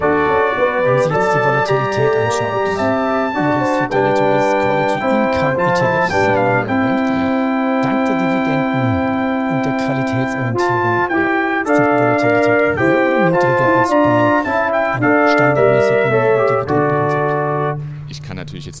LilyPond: <<
  \new Staff \with { instrumentName = "trumpet" } { \time 4/4 \tempo 4 = 108 d''2 a''4 ais''4~ | ais''4 a''2 g''4~ | g''2 a''4 g''8 f''8 | g''1~ |
g''2. a''4 | g''4 f''2 g''4 | a''4 ais''4 a''8 g''8 f''4 | e''2 d''2 | }
  \new Staff \with { instrumentName = "horn" } { \time 4/4 a'4 b'4 d''2~ | d''4 e''4 d''8 c''8 b'4~ | b'4 c''2 b'4 | c''1~ |
c''1~ | c''4 d''2 c''4~ | c''4 d''4 e''4 d''4~ | d''4 cis''4 a'2 | }
  \new Staff \with { instrumentName = "trombone" } { \time 4/4 fis'4. g'8 a'4 g'4~ | g'2 fis'4 d'4~ | d'4 e'4 f'8 e'8 d'4 | e'1~ |
e'2. f'4 | g'4 a'4 ais'4 g'4 | f'2 e'4 a'4 | ais'4 a'8 g'8 fis'2 | }
  \new Staff \with { instrumentName = "tuba" } { \time 4/4 d'8 cis'8 b4 fis4 g8 a8 | ais8 g8 c'4 d'4 g4~ | g4 c'4 f4 g4 | c'1~ |
c'2. f'4 | e'4 d'2 e'4 | f'8 e'8 d'4 cis'4 d'4 | g4 a4 d2 | }
>>